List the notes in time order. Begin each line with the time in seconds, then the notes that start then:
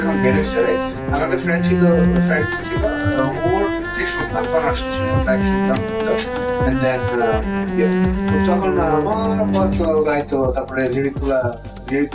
0.00 G3
0.44 C4
0.93 C3
1.42 F3
2.37 F4
2.61 E4
2.84 D4
3.36 E4
3.82 F4
4.29 B3
4.78 C4
5.26 G3
5.75 A3
6.24 B3
6.72 C4
6.94 B3
7.18 A3
7.43 G3
7.66 F#3
8.14 G3
8.61 D3
9.13 G2